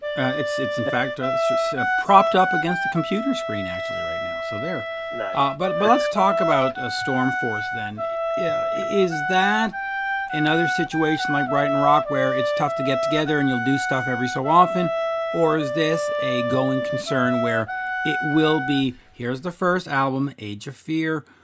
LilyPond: \new Staff \with { instrumentName = "clarinet" } { \time 4/4 \tempo 4 = 102 d''2 e''4 fis''8 e''8 | fis''8 g''8 e''2.~ | e''4. d''4 e''4 fis''8~ | fis''4. e''2 fis''8~ |
fis''8 g''4 fis''4 g''8 fis''8 e''8~ | e''8 d''4 e''4 fis''4.~ | fis''8 e''2 d''4.~ | d''4 e''4 fis''2 | }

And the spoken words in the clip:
Uh, it's it's in fact uh, it's uh, propped up against the computer screen actually right now. So there. Nice. Uh, but but let's talk about uh, Storm Force then yeah, is that another situation like Brighton Rock where it's tough to get together and you'll do stuff every so often? Or is this a going concern where it will be here's the first album, Age of Fear.